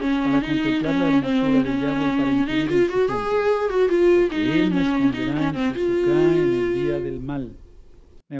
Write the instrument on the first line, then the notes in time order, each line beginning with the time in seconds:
viola
0.00 C#4
0.41 D#4
0.84 C#4
1.22 C4
1.65 C#4
2.47 D#4
2.68 F4
2.89 F#4
3.08 G#4
3.69 F#4
3.88 F4
4.31 D#4
4.70 C#4
5.13 D#4
5.37 C#4
5.54 C4
5.74 F4